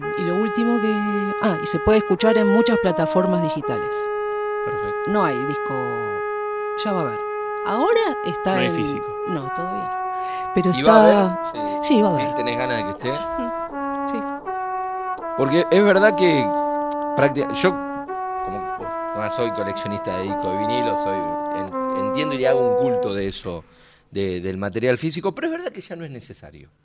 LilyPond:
\new Staff \with { instrumentName = "trombone" } { \time 4/4 \tempo 4 = 83 gis'2. ais'4 | dis'4 gis'2.~ | gis'1~ | gis'4 fis'2 e'4 |
d'2 e'4 cis'4 | fis'4 e'4 d'2 | cis'4 fis'4 e'2 | d'2 c'4 b4 | }